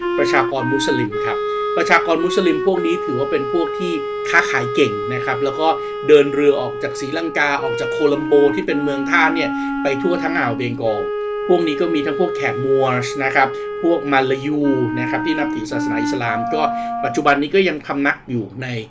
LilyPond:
\new Staff \with { instrumentName = "clarinet" } { \time 4/4 \tempo 4 = 111 f'4 dis'4 gis'2 | fis'4 gis'2.~ | gis'1~ | gis'2 ais'4 dis'4 |
cis'1 | gis'1~ | gis'2. dis'4~ | dis'4 d'4 ais2 | }